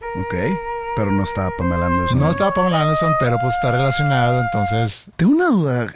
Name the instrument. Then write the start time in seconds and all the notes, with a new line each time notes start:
flute
0.01 A#4
1.60 C5
2.18 C#5
2.71 D#5
3.24 F5